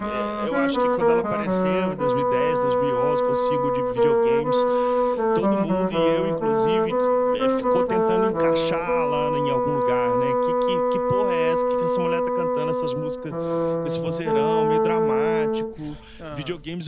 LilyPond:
\new Staff \with { instrumentName = "bassoon" } { \time 4/4 \tempo 4 = 122 gis4 cis'8 b8 ais8 gis8 fis4 | b1 | ais4 b4. a8 g8 fis8 | e4 a4 b4 c'8 b8 |
a4 e4 b2~ | b1~ | b2. e4~ | e4 a2. | }